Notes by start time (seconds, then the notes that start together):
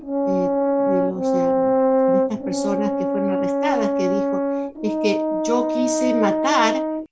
0.00 C#4
1.13 C4
2.39 C#4
4.75 D#4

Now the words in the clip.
eh, eh, de estas personas que fueron arrestadas que dijo, es que yo quise matar